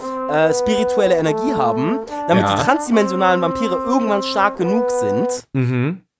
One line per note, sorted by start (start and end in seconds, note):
0.00 0.40 C4
0.40 1.23 B3
1.23 2.06 A3
2.06 2.90 D4
2.92 4.58 C4
4.59 5.40 B3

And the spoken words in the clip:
äh, spirituelle Energie haben, damit Ja. die transdimensionalen Vampire irgendwann stark genug sind, Mhm.